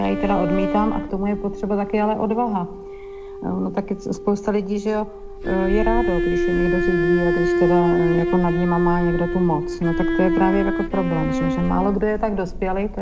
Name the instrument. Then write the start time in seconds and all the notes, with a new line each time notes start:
viola
0.00 D4
1.09 G4
5.44 F4
9.82 E4
10.89 C4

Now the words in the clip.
já ji teda odmítám a k tomu je potřeba taky ale odvaha. Eh, no taky spousta lidí, že jo, je rádo, když je někdo řídí a když teda eh, jako nad nima má někdo tu moc. No tak to je právě jako problém, že, že málo kdo je tak dospělý, to